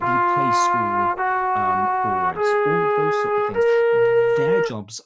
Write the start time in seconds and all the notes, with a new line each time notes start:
0.00 F4
1.17 F#4
2.35 G#4
3.54 A#4